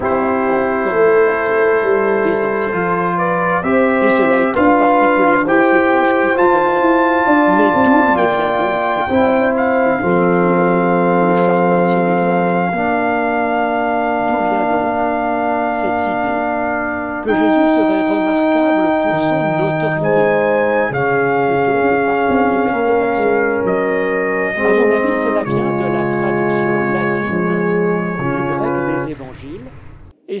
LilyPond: <<
  \new Staff \with { instrumentName = "trumpet" } { \time 4/4 \tempo 4 = 66 c''2.~ c''8 d''8 | e''4 f''4 g''4 a''4~ | a''4 g''4. f''4.~ | f''1~ |
f''2. g''4~ | g''2 gis''4 f''4~ | f''2 dis''2 | cis''2.~ cis''8 b'8 | }
  \new Staff \with { instrumentName = "horn" } { \time 4/4 g'4 a'2~ a'8 b'8 | c''4 b'4 c''2 | d''2 c''4 a'4~ | a'2 ais'2~ |
ais'1~ | ais'2 c''4 gis'4~ | gis'4 ais'2 gis'8 dis'8 | f'2 gis'4 f'4 | }
  \new Staff \with { instrumentName = "trombone" } { \time 4/4 e'2. f'4 | g'4 f'4 g'4 f'4~ | f'2 e'4 c'4~ | c'2 d'2~ |
d'2. dis'4~ | dis'2. cis'4~ | cis'2. c'4 | gis2. cis'4 | }
  \new Staff \with { instrumentName = "tuba" } { \time 4/4 c'4 a4 g4 f4 | c'4 d'4 e'4 f'8 e'8 | d'8 c'8 ais4 c'4 f4~ | f2 ais2~ |
ais2. dis'4~ | dis'4 dis4 gis4 cis4 | cis'8 c'8 ais8 gis8 fis4 gis4 | cis2 f4 cis4 | }
>>